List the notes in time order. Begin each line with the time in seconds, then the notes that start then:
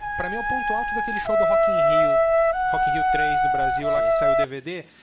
0.00 G#5
1.25 E5
2.52 F#5
3.81 E5